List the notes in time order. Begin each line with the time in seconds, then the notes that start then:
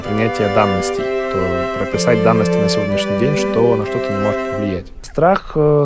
0.00 B3 G4 D5 F5
0.97 C4 C5 E5
1.91 F3 A4 D5
2.88 G3 G4 B4
3.82 C4 C5 E5